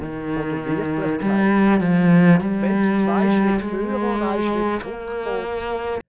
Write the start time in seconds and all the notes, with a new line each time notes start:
0.00 D#3
1.22 G3
1.80 F3
2.41 G3
3.61 G#3
4.81 A#3